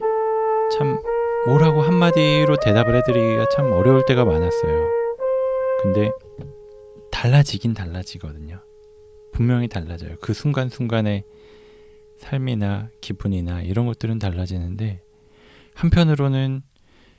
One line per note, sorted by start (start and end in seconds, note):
0.00 1.04 A4
1.04 2.07 A#4
2.07 2.58 C5
2.58 3.09 D#5
3.09 3.60 C#5
3.60 4.12 C5
4.14 5.17 A#4
5.18 6.21 C5
6.21 16.52 G#4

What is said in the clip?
참 뭐라고 한마디로 대답을 해드리기가 참 어려울 때가 많았어요. 근데 달라지긴 달라지거든요. 분명히 달라져요. 그 순간순간의 삶이나 기분이나 이런 것들은 달라지는데 한편으로는